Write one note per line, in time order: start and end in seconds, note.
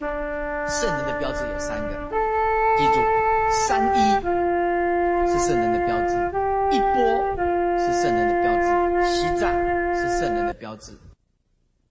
0.00 2.11 D4
2.11 3.67 A4
3.67 4.20 G4
4.22 6.31 F4
6.31 7.36 G4
7.36 10.52 F4